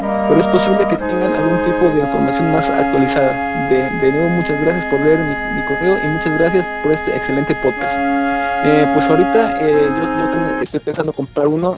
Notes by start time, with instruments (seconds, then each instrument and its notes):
0.00 bassoon G3, clarinet A#3, oboe A#4, flute D#5
0.98 bassoon G#3, clarinet D#4, oboe G#4, flute C5
1.96 bassoon C#3, clarinet C#4, flute F5
3.89 bassoon G#3, clarinet C4, flute D#5
7.75 bassoon C#4, clarinet C#4, flute F5
9.67 bassoon C4, clarinet D#4, flute G#5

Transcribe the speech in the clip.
pero es posible que tengan algún tipo de información más actualizada. De, nuevo, muchas gracias por leer mi, correo y muchas gracias por este excelente podcast. Eh, pues ahorita eh, yo, yo estoy pensando comprar uno.